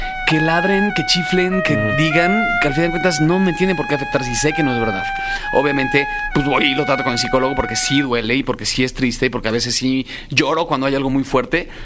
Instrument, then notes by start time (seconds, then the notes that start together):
trumpet
0.00 F#5
0.30 G#5
0.89 F#5
1.50 D#5
2.10 F5
2.68 F#5
3.29 G#5
4.49 G5
5.41 G#5
6.30 F#5